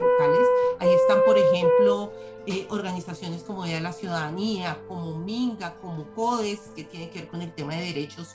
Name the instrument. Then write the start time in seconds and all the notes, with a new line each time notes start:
horn
0.00 B4
0.82 C5
1.60 B4
2.00 A4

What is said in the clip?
locales. Ahí están, por ejemplo, eh, organizaciones como de la Ciudadanía, como Minga, como CODES, que tiene que ver con el tema de derechos